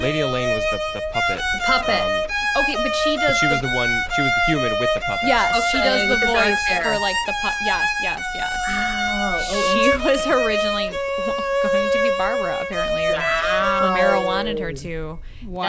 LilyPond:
\new Staff \with { instrumentName = "violin" } { \time 4/4 \tempo 4 = 132 dis''2~ dis''8 f''8 fis''8 f''8 | dis''4 gis''4 dis''4 f''4 | fis''4 f''4 dis''4 f''4~ | f''4 fis''4 gis''4 ais''4 |
gis''2 fis''2~ | fis''4 cis''4 dis''2 | cis''1 | dis''4 e''8 dis''8 cis''2 | }